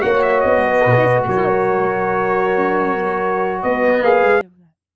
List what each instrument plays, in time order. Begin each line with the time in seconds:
0.00 tuba A#3, trombone F#4, horn C#5, trumpet F#5
0.22 trumpet E5
0.40 tuba B3, trumpet D#5
0.65 horn B4
0.86 tuba B2
1.26 tuba F#3, horn A#4, trumpet C#5
3.62 tuba B3, horn B4, trumpet D#5
4.02 tuba A#3, trombone G#4, trumpet F5
4.22 tuba G#3